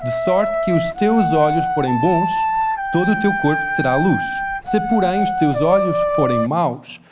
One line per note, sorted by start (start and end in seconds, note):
0.00 0.92 E5
0.94 1.86 F#5
1.86 2.76 A5
2.76 4.61 G5
4.64 5.53 F#5
5.53 6.46 D5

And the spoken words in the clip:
de sorte que os teus olhos forem bons, todo o teu corpo terá luz. Se, porém, os teus olhos forem maus,